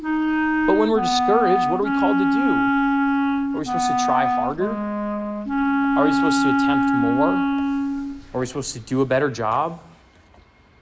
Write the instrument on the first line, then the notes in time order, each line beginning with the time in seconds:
clarinet
0.00 D#4
0.91 B3
1.80 C#4
3.62 B3
4.55 G#3
5.45 C#4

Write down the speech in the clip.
But when we're discouraged, what are we called to do? Are we supposed to try harder? Are we supposed to attempt more? Are we supposed to do a better job?